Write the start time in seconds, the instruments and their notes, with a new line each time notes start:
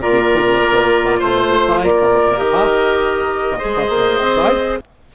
0.00 bassoon A#2, clarinet F4, oboe A#4, flute D5
0.60 bassoon A#3
1.19 bassoon A3, oboe C5, flute C5
1.82 bassoon A#3, oboe A#4, flute D5
2.36 bassoon D#3, clarinet G4, flute D#5
3.58 bassoon G#3, clarinet G#4, oboe C5
3.89 bassoon A#3
4.20 bassoon C4